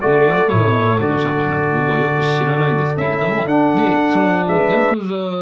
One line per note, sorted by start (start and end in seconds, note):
0.00 0.51 A3
0.00 0.49 F#4
0.00 4.46 A4
0.00 0.49 D5
0.49 0.99 A2
0.49 0.98 E4
0.49 0.98 C#5
0.99 2.96 D3
0.99 2.97 F#4
0.99 2.97 D5
2.96 3.45 C#4
2.96 3.49 E4
2.96 3.46 E5
3.45 4.45 D4
3.45 4.94 D4
3.45 4.46 F#5
4.47 4.94 G#3
4.47 4.94 B4
4.47 4.94 E5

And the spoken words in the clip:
もうヤクザの社会なんて僕はよく知らないですけれどもでそのヤクザ